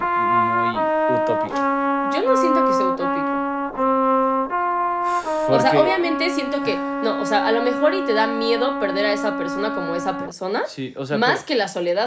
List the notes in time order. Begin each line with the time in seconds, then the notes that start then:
0.00 F4
0.74 D#4
1.51 C#4
2.23 C4
2.98 C#4
3.76 C4
4.49 F4
5.24 D#4
5.99 C#4